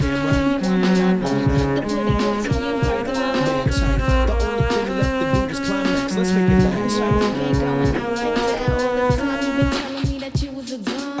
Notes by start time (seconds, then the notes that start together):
0.01 C#4
0.60 F#3
1.21 C#3
1.83 G#3
2.47 A#3
3.06 C4
3.69 C#4
3.99 C4
4.28 A#3
4.87 C4
5.52 C#4
6.10 F#3
6.74 G#3
7.32 C#3
7.97 A#3
8.58 B3
9.18 C#4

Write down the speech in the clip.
Damn right. You are my lover. All night. The pretty good to you, heard the rubber. Man tight. The only thing left to do was climax. Let's make it last. Word, we ain't going out like that. All this time you've been telling me that you was a dumb.